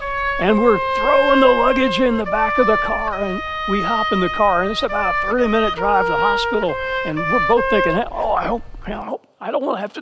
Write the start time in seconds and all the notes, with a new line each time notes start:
0.00 C#5
0.47 C5
2.24 D5
3.11 D#5
4.88 D5
5.37 D#5
5.77 A#4
6.67 C5
7.15 D5
7.56 C5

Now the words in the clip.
and we're throwing the luggage in the back of the car, and we hop in the car, and it's about a 30 minute drive to the hospital. And we're both thinking, oh, I hope, I hope, I don't want to have to